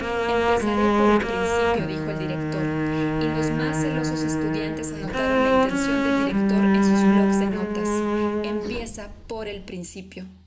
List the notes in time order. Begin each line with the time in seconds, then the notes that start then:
0.00 A#3
0.61 G#3
1.22 A#3
1.78 D#3
5.13 C4
5.69 C#4
6.31 G3
7.52 G#3